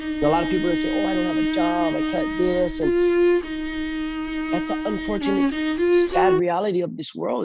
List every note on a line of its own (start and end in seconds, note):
0.00 2.82 D#4
2.82 3.41 F4
3.43 5.20 D#4
5.20 5.50 C#4
5.51 5.78 D#4
5.78 6.07 F4
6.11 6.39 F#4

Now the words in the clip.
a lot of people are going to say, "Oh, I don't have a job. I can't this," and that's an unfortunate, sad reality of this world.